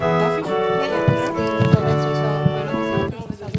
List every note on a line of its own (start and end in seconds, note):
0.00 0.42 E3
0.00 0.41 B3
0.00 0.44 G#4
0.00 0.43 E5
0.44 0.89 F#3
0.44 0.89 F#4
0.44 0.88 A4
0.44 1.33 D5
0.88 1.33 G#3
0.88 1.76 E4
0.88 1.32 B4
1.32 1.78 A3
1.32 2.88 A4
1.32 1.78 C#5
1.76 2.67 D3
1.76 2.65 F#4
1.76 2.66 D5
2.66 3.09 A3
2.66 3.09 E4
2.66 3.09 C#5
2.90 3.09 G4